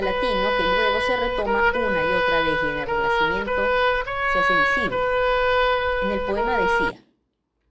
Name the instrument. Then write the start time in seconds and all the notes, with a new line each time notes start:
oboe
0.01 B4
1.45 A#4
1.72 B4
2.87 A#4
3.46 B4
4.05 C#5
4.90 B4
6.36 A#4